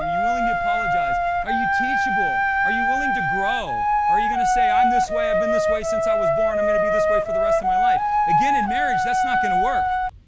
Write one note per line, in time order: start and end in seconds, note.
0.00 1.45 F5
1.45 3.62 G5
3.63 4.33 G#5
4.33 5.05 F#5
5.06 5.79 D#5
5.80 6.51 E5
6.51 7.23 D#5
7.24 7.60 E5
7.61 7.96 F#5
7.96 8.65 G#5
8.65 10.09 F#5